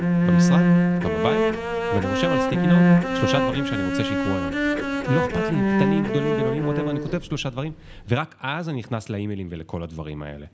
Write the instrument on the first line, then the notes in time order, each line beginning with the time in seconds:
cello
0.00 F3
1.03 A3
1.54 A#3
2.02 C4
2.53 F3
3.02 C4
3.55 C#4
4.52 D4
4.80 C#4
5.05 B3
5.30 A3
5.53 G3
6.07 A3
6.57 D3